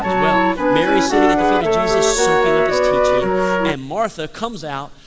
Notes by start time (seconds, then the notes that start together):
0.00 F#3 F#4 C#5 A5
0.29 E4
0.55 B3 D4 B4 G#5
0.83 C#4 E4
1.07 D4 F#4 A4 F#5
1.36 G#4 B4
1.60 A3 A4 C#5 E5
1.89 G4
2.15 A#3 F#4 F#5
2.43 E5
2.69 B3 D5
2.94 B4
3.20 F#3 A#4 C#5
3.58 E4